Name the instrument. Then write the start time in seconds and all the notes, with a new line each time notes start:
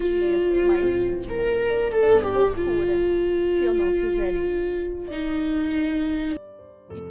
viola
0.00 F4
1.29 A#4
1.92 A4
2.22 G4
2.55 F4
5.10 D#4